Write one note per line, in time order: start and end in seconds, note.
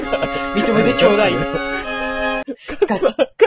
0.00 1.83 C#4
0.00 2.42 G#4
0.00 1.82 C#5
0.00 1.53 F5
1.53 1.83 F#5
1.82 2.43 C4
1.82 2.42 D#5
1.82 2.43 G#5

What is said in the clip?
認めてちょうだい。ガチ、